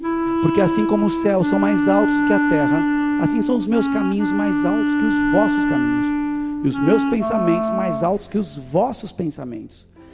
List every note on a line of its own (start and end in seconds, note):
0.00 1.38 E4
1.38 3.68 D4
3.68 4.14 C#4
4.16 6.70 D4
6.70 7.16 C#4
7.17 8.09 A3